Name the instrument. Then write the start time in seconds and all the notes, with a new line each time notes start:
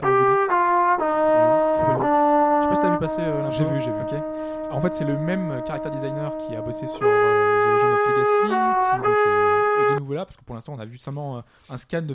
trombone
0.03 G4
0.50 F4
0.99 D#4
2.01 D4
3.00 D#4
7.00 G#4
8.50 F#4
9.03 G#4